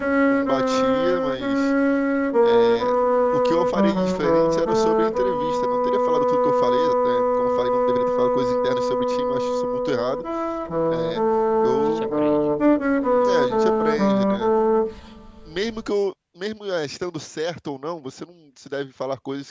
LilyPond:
\new Staff \with { instrumentName = "bassoon" } { \time 4/4 \tempo 4 = 129 cis'4 c'2 cis'4~ | cis'4 ais4 b2 | g8 fis8 e4 a4 b4~ | b1~ |
b1~ | b2 e'4 e4 | a2 d4 d'8 cis'8 | b4 a4 g4 a4 | }